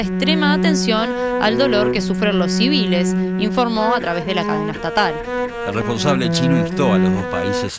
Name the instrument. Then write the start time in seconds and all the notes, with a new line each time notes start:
cello
0.02 F#3
0.97 B3
1.46 B2
1.96 F#3
3.76 B3
4.02 A#3
4.25 G#3
4.76 A#3
5.24 B3
5.49 A#3
5.74 G#3
5.96 F#3
6.22 E3
6.70 F#3
7.20 B3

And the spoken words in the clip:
extrema atención al dolor que sufren los civiles, informó a través de la cadena estatal. El responsable chino instó a los dos países